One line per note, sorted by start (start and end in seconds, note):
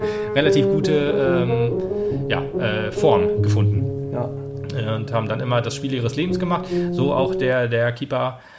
0.00 0.41 G#3
0.43 0.81 G3
0.81 1.02 F#3
1.07 1.24 G#3
1.24 1.45 F3
1.48 1.69 A#3
1.70 1.89 F#3
1.89 2.10 G#3
2.10 2.52 C#3
2.53 2.95 F#3
2.95 3.36 G#3
3.36 3.75 G#2
3.75 6.27 C#3
6.29 6.69 F#3
6.69 7.11 F3
7.16 7.53 F#3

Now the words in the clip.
relativ gute ähm, ja, äh, Form gefunden Ja. Äh, und haben dann immer das Spiel ihres Lebens gemacht. So auch der, der Keeper